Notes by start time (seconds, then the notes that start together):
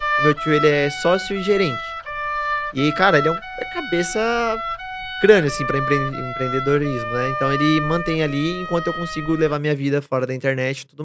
0.00 D5
0.36 E5
0.70 F#5
1.35 E5
2.04 D5
2.76 E5
3.41 F#5
4.44 E5
4.78 F#5
5.46 D5
6.11 E5
6.82 D5
8.17 D#5